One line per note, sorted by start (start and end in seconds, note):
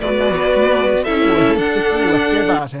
0.00 1.07 B3
0.00 1.06 F#4
0.00 1.03 B4
0.00 1.03 D5
1.03 1.55 C#4
1.03 1.58 E4
1.03 2.58 A4
1.03 1.55 E5
1.55 2.59 D4
1.55 2.59 F#5